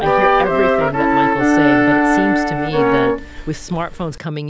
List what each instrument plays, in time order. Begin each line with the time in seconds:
0.00 bassoon B3, clarinet G4, oboe D5, flute G5
0.44 bassoon C4, oboe C5, flute E5
0.79 oboe A#4
0.91 bassoon C#4, clarinet E4, oboe A4, flute A5
1.37 clarinet D4, bassoon D4, flute F#5
2.71 bassoon A#3, clarinet C#4, oboe C#5